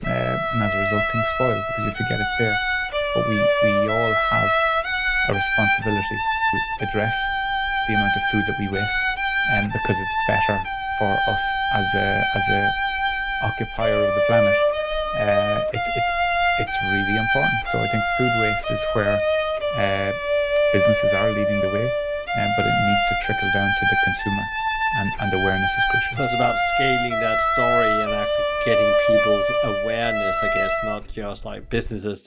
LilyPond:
\new Staff \with { instrumentName = "violin" } { \time 4/4 \tempo 4 = 62 e''2 fis''4 d''4 | e''4 fis''8 g''8 a''4 g''4~ | g''4 fis''8 g''8 a''4 g''4~ | g''2~ g''16 d''4 dis''8.~ |
dis''16 f''4 g''4 f''4 dis''8.~ | dis''16 d''2~ d''8. f''4 | g''4 a''4 g''4 f''4 | e''4 d''2 e''4 | }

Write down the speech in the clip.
Uh, and as a result, things spoil because you forget it's there. But we, we all have a responsibility to address the amount of food that we waste um, because it's better for us as a, as a occupier of the planet. Uh, it's, it, it's really important. So I think food waste is where uh, businesses are leading the way um, but it needs to trickle down to the consumer. And, and awareness is crucial. So it's about scaling that story and actually getting people's awareness, I guess, not just like businesses.